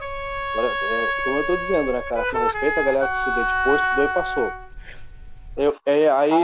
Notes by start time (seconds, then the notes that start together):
0.00 C#5
2.14 B4
2.33 A4
2.53 G#4
3.00 F#4